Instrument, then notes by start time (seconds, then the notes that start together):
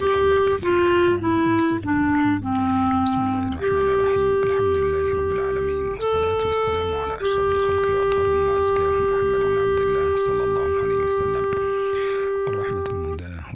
clarinet
0.00 G4
0.62 F4
1.19 E4
1.83 D4
2.40 C4
3.59 G4
5.98 A4
7.20 G4